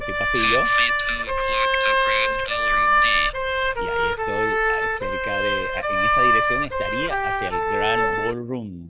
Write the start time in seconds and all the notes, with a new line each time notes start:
0.00 D5
1.27 C5
2.48 D5
3.33 C5
3.75 A#4
4.17 A4
5.00 C5
5.82 D5
6.70 C5
7.09 G4
7.50 A4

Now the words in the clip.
estoy pasillo 10 feet 2 o'clock to Grand Ballroom D. y ahí estoy cerca de, en esa dirección estaría hacia el Grand Ballroom